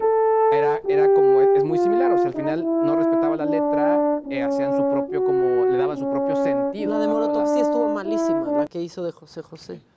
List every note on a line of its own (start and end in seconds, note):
0.00 0.83 A4
0.84 1.67 G4
1.67 2.31 F4
2.34 2.55 D#4
2.56 3.38 E4
3.38 4.23 D4
4.24 5.08 C#4
5.08 5.90 F#4
5.90 6.75 C#4
6.78 8.03 D4
8.03 8.45 E4
8.45 8.66 D4